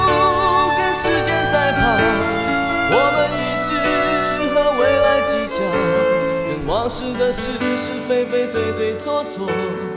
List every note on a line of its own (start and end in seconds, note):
0.00 1.09 A5
1.12 2.20 G5
2.20 3.29 F5
3.30 4.38 E5
4.38 5.47 D5
5.49 6.58 C5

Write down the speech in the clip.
计较，跟往事的是是非非、对对错错。